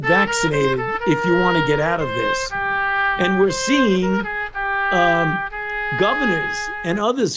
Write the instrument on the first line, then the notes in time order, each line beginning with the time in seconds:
oboe
0.02 A4
0.26 A#4
0.51 C5
0.77 A4
1.00 A#4
1.99 C5
2.50 G4
3.47 C5
4.01 A#4
4.23 G#4
4.54 G4
5.50 G#4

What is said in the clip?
vaccinated if you want to get out of this. And we're seeing um, governors and others